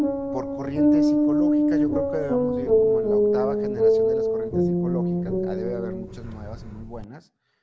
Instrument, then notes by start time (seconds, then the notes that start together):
tuba
0.00 C#4
0.75 D4
1.91 C#4
2.28 B3
2.67 A3
3.03 G#3
3.76 A3
4.52 F3
5.29 F#3